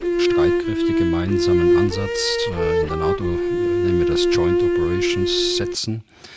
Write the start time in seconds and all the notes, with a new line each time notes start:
0.02 F4
0.63 E4
1.29 F4
1.90 A#4
2.55 A4
2.88 G4
3.20 F4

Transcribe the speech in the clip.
Streitkräfte gemeinsamen Ansatz, äh, in der NATO nennen wir das Joint Operations, setzen